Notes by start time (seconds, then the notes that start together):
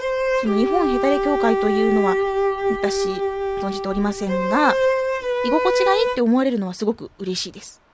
0.00 C5
0.46 G4
4.27 C5
5.22 B4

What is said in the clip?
その日本ヘタレ協会というのは私存じておりませんが居心地がいいって思われるのはすごく嬉しいです。